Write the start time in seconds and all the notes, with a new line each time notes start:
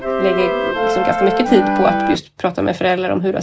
0.00 C4 G4 C5 E5
0.36 B3
0.73 A3 A4 F5
1.43 G3 D4 B4 G5
1.82 E4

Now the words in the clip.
lägger liksom ganska mycket tid på att just prata med föräldrar om hur det har